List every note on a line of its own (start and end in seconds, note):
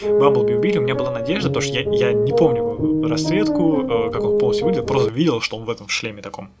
0.01 0.93 G#3
0.93 1.39 C#4
1.41 1.85 C#3
1.85 2.30 G#3
2.30 2.76 A#3
2.79 3.24 D#3
3.24 3.47 D#4
3.47 3.70 D4
3.70 3.90 C4
3.90 4.13 A#3
4.16 4.61 G#3
4.61 4.84 A#3
4.85 5.08 G#3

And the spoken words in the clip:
Бамблби убили, у меня была надежда, потому что я, я не помню расцветку, э, как он полностью выглядел, просто видел, что он в этом шлеме таком.